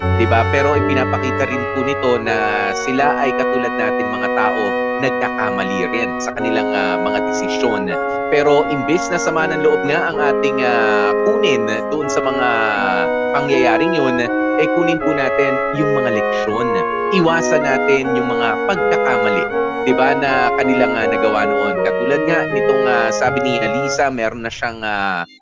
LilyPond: <<
  \new Staff \with { instrumentName = "trumpet" } { \time 4/4 \tempo 4 = 80 fis''4 e''2 fis''4 | dis''1~ | dis''8 fis''2 f''4.~ | f''8 fis''4 dis''2~ dis''8 |
e''4 fis''4 gis''4 fis''4 | e''4 dis''4 cis''4 dis''8 f''8 | fis''4 f''4 fis''4 f''4 | fis''8 f''8 dis''2 f''4 | }
  \new Staff \with { instrumentName = "horn" } { \time 4/4 cis''1 | b'1~ | b'8 gis'2. ais'8~ | ais'4. gis'2~ gis'8~ |
gis'4 b'2 c''4 | cis''4 c''4 ais'8 gis'8 fis'8 gis'8 | ais'4 b'4 ais'4 gis'4 | cis''2 c''4 cis''4 | }
  \new Staff \with { instrumentName = "trombone" } { \time 4/4 a'2 gis'4 fis'4~ | fis'1~ | fis'8 dis'2 cis'4.~ | cis'4. c'2~ c'8 |
cis'4 dis'4 e'4 fis'4 | gis'4. fis'8 f'4 dis'4 | cis'4 gis'4 cis'8 dis'8 f'8 dis'8 | cis'4 ais'4 gis'2 | }
  \new Staff \with { instrumentName = "tuba" } { \time 4/4 fis,4 g,4 cis'4 ais4 | b1~ | b8 c'2 cis'4 ais8~ | ais8 fis4 gis2~ gis8 |
cis'4 b4 e'4 dis'4 | cis'4 gis4 ais4 b4 | ais4 gis4 ais8 c'8 cis'8 c'8 | ais8 gis8 fis8 dis8 gis4 cis4 | }
>>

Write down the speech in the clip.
'di ba? Pero ipinapakita rin po nito na sila ay katulad natin mga tao nagkakamali rin sa kanilang uh, mga desisyon. Pero imbes na sama ng loob nga ang ating uh, kunin doon sa mga pangyayaring 'yun, eh kunin po natin yung mga leksyon. Iwasan natin yung mga pagkakamali 'di ba na kanilang uh, nagawa noon. Katulad nga nitong uh, sabi ni Lisa, meron na siyang uh,